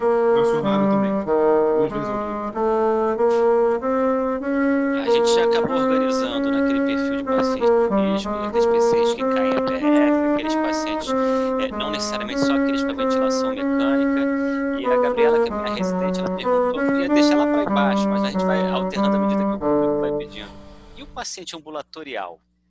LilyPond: \new Staff \with { instrumentName = "bassoon" } { \time 4/4 \tempo 4 = 95 ais4 g4 dis4 gis4 | a4 ais4 c'4 cis'4 | ais4 c'4 cis'4. c'8 | ais8 g8 gis8 ais4 c'4 d'8~ |
d'8 dis'4 c'4 gis4 cis'8~ | cis'8 c'4 cis'2 b8 | ais8 gis8 fis4 b8 cis'8 d'4 | g4 fis4 g4 d4 | }